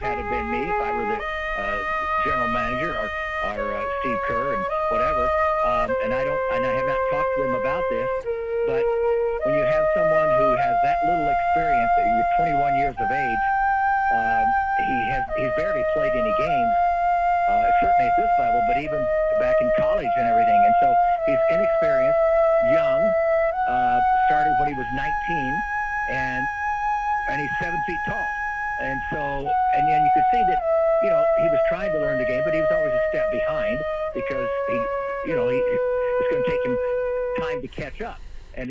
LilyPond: \new Staff \with { instrumentName = "flute" } { \time 4/4 \tempo 4 = 51 gis'4 dis''2 cis''4 | dis''4 c''2 ais'4 | dis''4 f''2 g''4~ | g''4 dis''4 f''2 |
dis''4 f''4 e''2 | fis''4 gis''2.~ | gis''4 fis''4 e''4 dis''4~ | dis''4 cis''4 b'2 | }